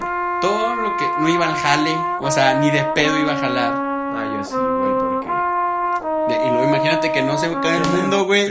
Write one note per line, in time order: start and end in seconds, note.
0.00 2.23 F4
2.23 2.98 D#4
3.01 4.49 C#4
4.49 5.24 C4
5.27 6.01 F4
6.01 7.50 D#4
7.50 8.23 C#4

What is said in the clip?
todo lo que no iba al jale, o sea, ni de pedo iba a jalar. Ah, yo sí, güey, porque. De- y luego imagínate que no se cae el mundo, güey.